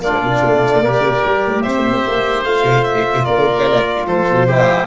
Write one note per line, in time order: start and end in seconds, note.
0.00 0.41 A#3
0.00 0.84 D4
0.00 0.84 F4
0.00 1.62 D5
0.43 0.80 A3
0.80 1.21 A#3
0.80 2.46 G4
0.80 1.63 A#4
1.25 1.65 G3
1.62 2.06 C4
1.62 3.24 C5
1.62 2.43 E5
2.06 2.44 A#3
2.44 3.25 A3
2.44 4.48 F4
2.44 2.84 F5
2.84 3.24 E5
3.24 4.06 A#3
3.24 4.05 A#4
3.24 4.06 D5
4.06 4.84 F3
4.06 4.47 A4
4.06 4.84 C5
4.47 4.84 E4
4.47 4.84 G4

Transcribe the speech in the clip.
servicio de 15 meses, yo más o menos lo que usé, es, es poca la que me llega